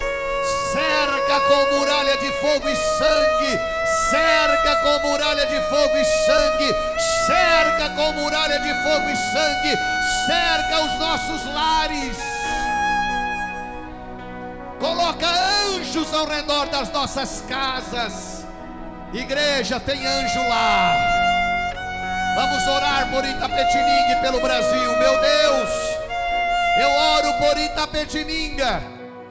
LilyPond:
\new Staff \with { instrumentName = "violin" } { \time 4/4 \tempo 4 = 69 cis''2. dis''4 | e''2 dis''2 | e''4 fis''2.~ | fis''2 gis''2 |
fis''1~ | fis''2. f''4~ | f''4 fis''2 f''4 | dis''2 f''2 | }